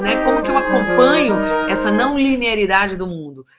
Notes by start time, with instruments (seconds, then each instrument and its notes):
0.00 bassoon C4, clarinet D#4, oboe G4, flute D#5
0.24 bassoon A#3
0.41 bassoon G#3, clarinet F4, oboe G#4, flute C5
0.61 clarinet D#4
0.68 bassoon G3
0.85 bassoon F3, clarinet F4, flute D5
1.25 bassoon G3, clarinet D#4, oboe A#4, flute D#5
1.47 bassoon D#3
1.67 bassoon G#3, flute C5
1.91 oboe G#4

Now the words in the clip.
Né? Como que eu acompanho essa não linearidade do mundo?